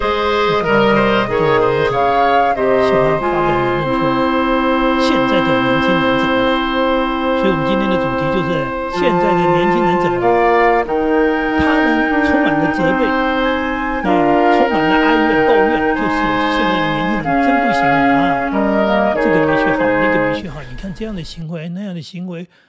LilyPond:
<<
  \new Staff \with { instrumentName = "flute" } { \time 4/4 \tempo 4 = 94 dis''2. f''4 | dis''4 gis''4 g''2~ | g''1~ | g''2 a''2 |
f''4 g''2.~ | g''4 gis''4 f''4 g''4~ | g''4 gis''2 f''4~ | f''4 dis''4 cis''4 c''4 | }
  \new Staff \with { instrumentName = "oboe" } { \time 4/4 c''4 ais'8 c''8 cis''8 c''8 cis''4 | c''1~ | c''1~ | c''1 |
d''4 ais'2. | c''2 ais'2~ | ais'4 c''2 gis'4~ | gis'4 ais'4 gis'8 g'8 gis'4 | }
  \new Staff \with { instrumentName = "clarinet" } { \time 4/4 gis'4 ais'4 gis'2 | g'4 f'4 e'2~ | e'1~ | e'2 f'2~ |
f'4 dis'2.~ | dis'2 f'4 dis'4~ | dis'2. cis'4~ | cis'4. ais8 dis'2 | }
  \new Staff \with { instrumentName = "bassoon" } { \time 4/4 gis4 g4 dis4 cis4 | c4 gis4 c'2~ | c'1~ | c'2 f2 |
ais4 dis4 dis'4 d'4 | c'2 d'4 dis'4 | dis4 gis2 cis'4~ | cis'4 g4 dis4 gis4 | }
>>